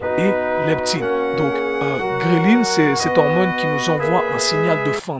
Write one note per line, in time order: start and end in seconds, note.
0.00 0.97 B3
0.00 1.00 D#4
0.00 1.50 F#4
0.00 1.01 B4
0.97 1.97 A#3
0.97 1.99 C#4
0.97 2.99 F#5
1.50 1.99 G#4
1.98 2.98 F#3
1.98 3.99 F#4
1.98 2.99 A#4
2.99 3.98 B3
2.99 4.99 B4
2.99 3.99 D#5
3.98 4.48 A#3
3.98 4.99 G#4
3.98 4.99 E5
4.51 4.99 G#3